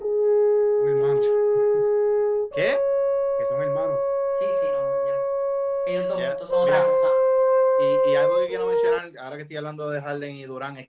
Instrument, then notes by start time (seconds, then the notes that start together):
horn
0.00 G#4
2.51 C#5
6.49 C5
8.49 A#4